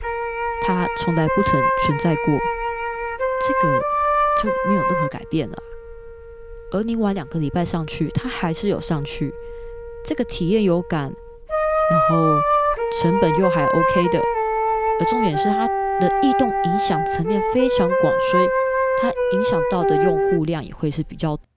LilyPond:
\new Staff \with { instrumentName = "flute" } { \time 4/4 \tempo 4 = 94 ais'2 c''4 ais'4~ | ais'4 c''4 d''4 c''4 | ais'1~ | ais'1~ |
ais'2 dis''4 d''4 | ais'4 c''4 ais'8 a'4. | g'2. a'8 b'8 | c''2 b'4 g'4 | }